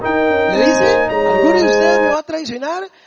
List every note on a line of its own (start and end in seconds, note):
0.00 2.15 D#4
0.00 0.29 D#4
0.00 0.54 A#4
0.00 0.55 G5
0.29 0.53 C#4
0.53 0.80 C4
0.53 1.07 C5
0.53 1.09 G#5
0.82 1.09 A#3
1.08 1.34 G#3
1.08 1.61 C#5
1.08 1.61 A#5
1.34 1.58 G3
1.58 2.12 G#3
1.58 2.14 C5
1.58 2.15 G#5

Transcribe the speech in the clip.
Le dice, alguno de ustedes me va a traicionar